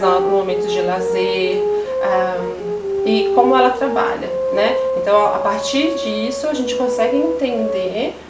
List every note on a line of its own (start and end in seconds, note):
0.00 0.46 G4
0.46 0.92 G#4
0.96 1.40 A#4
1.40 1.85 G#4
1.85 2.31 C5
2.34 2.57 A#4
2.59 2.79 G#4
2.79 3.72 G4
3.72 4.18 A#4
4.19 5.10 C5
5.10 6.50 C#5
6.51 7.44 B4
7.45 7.90 C#5